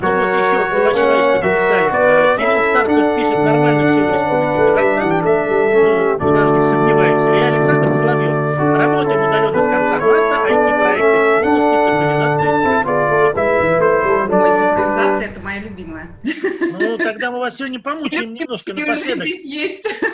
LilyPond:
<<
  \new Staff \with { instrumentName = "trumpet" } { \time 4/4 \tempo 4 = 126 cis''2 fis''4 e''4 | d''4 e''4 fis''2~ | fis''2 e''8 fis''16 g''16 e''4~ | e''4 d''2.~ |
d''2. a'4 | b'4 cis''4 d''4 e''4 | fis''2 a''4 d''4 | e''4 c''4 d''4 b'4 | }
  \new Staff \with { instrumentName = "horn" } { \time 4/4 ais'4. b'8 cis''4 ais'4 | b'4 a'2.~ | a'4 b'4. g'8 a'4~ | a'8 g'8 fis'2.~ |
fis'2 a'2~ | a'8 gis'8 a'4. gis'8 a'4~ | a'2. gis'8 a'8 | b'4. a'16 g'16 a'4 g'4 | }
  \new Staff \with { instrumentName = "trombone" } { \time 4/4 fis'2 cis'4 fis'4~ | fis'4 e'4 d'2~ | d'1 | cis'4 a2.~ |
a2 fis'4 e'4 | d'4 e'4 d'4 cis'4 | d'2~ d'8 e'8 f'4 | e'2 d'2 | }
  \new Staff \with { instrumentName = "tuba" } { \time 4/4 fis4. gis8 ais4 fis4 | b4 cis'4 d'4 d4 | d'8 cis'8 b8 a8 g8 e8 a8 g8 | a4 d2.~ |
d2 d'4 cis'4 | b4 a4 b4 a4 | d'4 d4 d'8 c'8 b8 a8 | gis8 e8 a8 g8 fis4 g4 | }
>>